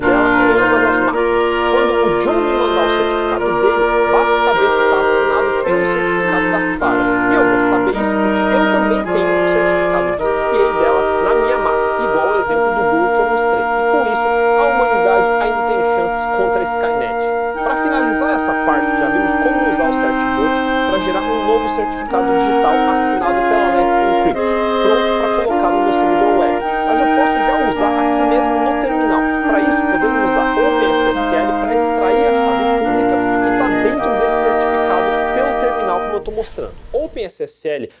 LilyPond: <<
  \new Staff \with { instrumentName = "flute" } { \time 4/4 \tempo 4 = 53 ais'8 c''8 d''4 dis''4 d''4 | c''2 ais'4 dis''4 | d''4 dis''2 f''4~ | f''2.~ f''8 g''8~ |
g''2~ g''8 gis''4 fis''8~ | fis''8 f''4 dis''4 f''4 g''8~ | g''8 gis''4 g''2 f''8~ | f''4.~ f''16 dis''2~ dis''16 | }
  \new Staff \with { instrumentName = "oboe" } { \time 4/4 f'4 ais'4 c''4 ais'4~ | ais'4 a'4 f'4 ais'4 | gis'4 ais'2.~ | ais'1~ |
ais'4. c''2 ais'8~ | ais'8 gis'8 ais'8 c''4 ais'4.~ | ais'2~ ais'8 c''4. | ais'4. gis'8 g'2 | }
  \new Staff \with { instrumentName = "clarinet" } { \time 4/4 d'8 dis'8 f'2. | g'4 f'8 dis'8 d'4 dis'4 | f'4 g'2 d'4~ | d'2.~ d'8 dis'8~ |
dis'2.~ dis'8 cis'8 | dis'8 f'4 gis'4 f'4 dis'8~ | dis'8 ais4 dis'2~ dis'8~ | dis'8 c'8 d'4 ais2 | }
  \new Staff \with { instrumentName = "bassoon" } { \time 4/4 ais,4 ais4 a4 ais4 | dis4 f4 ais,4 g4 | f4 dis2 ais4~ | ais2.~ ais8 dis'8~ |
dis'8 d'4 c'4 gis4 ais8 | c'8 cis'4 c'4 d'4 dis'8~ | dis'8 d'4 dis'8 d'8 c'8 ais8 gis8 | ais4 ais,4 dis2 | }
>>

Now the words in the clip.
dela em ambas as máquinas. Quando o John me mandar o certificado dele, basta ver se está assinado pelo certificado da Sarah. E eu vou saber isso porque eu também tenho o certificado de CA dela na minha máquina, igual o exemplo do Google que eu mostrei. E com isso, a humanidade ainda tem chances contra a Skynet. Para finalizar essa parte, já vimos como usar o CertBot para gerar um novo certificado digital assinado pela Let's Encrypt, pronto para colocar no meu servidor web, mas eu posso já usar aqui mesmo no terminal. Para isso, podemos usar OpenSSL para extrair a chave pública que está dentro desse certificado pelo terminal, como eu estou mostrando. OpenSSL